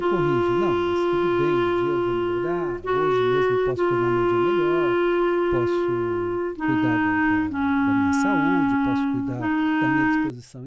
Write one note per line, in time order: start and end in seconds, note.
0.00 2.80 F4
2.83 3.74 F#4
3.74 6.55 F4
6.56 7.49 D#4
7.49 9.36 C#4
9.38 10.30 D#4